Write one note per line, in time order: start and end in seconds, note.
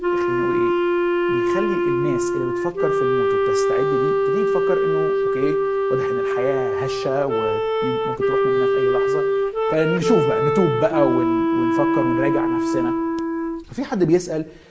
0.00 2.73 F4
2.74 7.27 G4
7.27 8.18 A4
8.18 9.52 G4
9.52 9.75 A4
9.76 9.99 A#4
10.01 10.90 A4
10.90 13.63 E4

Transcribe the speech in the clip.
خليني أقول إيه بيخلي الناس اللي بتفكر في الموت وبتستعد ليه تبتدي تفكر إنه أوكي واضح إن الحياة هشة وممكن تروح مننا في أي لحظة. فنشوف بقى نتوب بقى ون ونفكر ونراجع نفسنا. وفي حد بيسأل